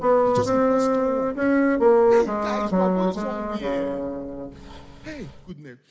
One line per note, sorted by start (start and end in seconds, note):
0.00 0.44 B3
0.44 1.35 C4
1.35 1.79 C#4
1.79 2.24 A#3
2.26 2.70 G#3
2.70 3.14 F#3
3.14 3.59 G#3
3.59 4.49 C#3